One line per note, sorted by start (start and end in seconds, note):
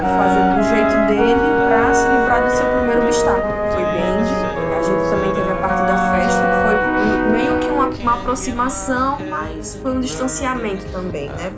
0.00 0.57 F#3
0.00 2.26 C#4
0.00 0.54 A#4
0.00 0.57 F#5
0.54 1.14 G#3
0.54 1.11 G#4
0.54 1.13 E5
1.14 2.29 A#3
1.14 3.40 F#4
1.14 2.28 F#5
2.26 5.66 B3
2.26 2.85 B3
2.26 4.53 D#5
2.86 3.42 A#3
3.40 3.95 G#3
3.40 5.66 G#4
3.95 4.52 F#3
4.53 5.67 E3
4.53 6.23 C#5
5.66 6.80 F#3
5.66 6.79 A#3
5.66 7.92 F#4
6.25 7.94 B4
6.81 7.94 B2
6.81 7.94 D#4